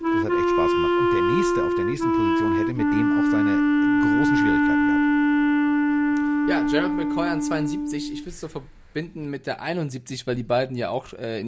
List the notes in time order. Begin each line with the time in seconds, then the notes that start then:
0.00 E4
0.26 F4
1.96 E4
2.75 D4